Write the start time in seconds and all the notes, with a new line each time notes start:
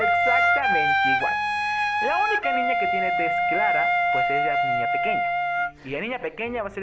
0.00 F5
0.62 G5
1.20 G#5
2.42 F5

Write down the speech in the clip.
exactamente igual. La única niña que tiene tez clara, pues es la niña pequeña. Y la niña pequeña va a ser